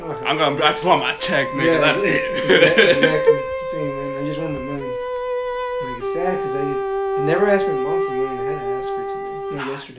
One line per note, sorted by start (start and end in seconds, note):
0.00 1.18 A4
1.18 4.78 C5
4.79 5.99 B4
5.99 9.59 G4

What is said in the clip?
Okay. I'm gonna. I just want my check, nigga. That's it. exactly. Same man. I just want my money. And like it's sad because I I never asked my mom for money and I had to ask her today. No, I yesterday.